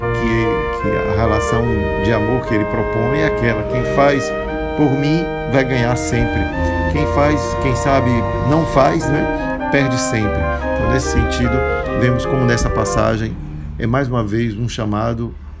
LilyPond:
<<
  \new Staff \with { instrumentName = "trumpet" } { \time 4/4 \tempo 4 = 147 d''2 c''4 d''4 | dis''2 c''2~ | c''4 dis''2 g''4~ | g''2~ g''8 f''8 g''4 |
a''4 ais''2.~ | ais''2 g''4 gis''8 g''8~ | g''2 gis''4 g''4 | f''4 dis''8 d''2~ d''8 | }
  \new Staff \with { instrumentName = "horn" } { \time 4/4 ais'2 c''4 ais'4~ | ais'2 gis'2~ | gis'4 ais'2.~ | ais'1 |
c''4 d''2.~ | d''2 ais'4 c''8 d''8 | dis''4 d''4 c''4 ais'8 dis''8 | c''2. b'4 | }
  \new Staff \with { instrumentName = "trombone" } { \time 4/4 f'1 | dis'1~ | dis'1~ | dis'1~ |
dis'4 f'2.~ | f'2 dis'4. d'8 | c'4 g'8 f'8 dis'8 f'8 g'4 | gis'4 g'4 gis'4 g'8 f'8 | }
  \new Staff \with { instrumentName = "tuba" } { \time 4/4 ais,4 ais4 a4 ais8 a8 | g2 gis2~ | gis4 g2 dis4~ | dis2 dis'4 d'4 |
c'4 ais2.~ | ais2 dis'8 d'8 c'4~ | c'4 b4 c'8 d'8 dis'8 c'8 | gis8 ais8 c'4 f4 g4 | }
>>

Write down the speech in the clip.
que, que a relação de amor que ele propõe é aquela: quem faz por mim vai ganhar sempre. Quem faz, quem sabe não faz, né, perde sempre. Então, nesse sentido, vemos como nessa passagem é mais uma vez um chamado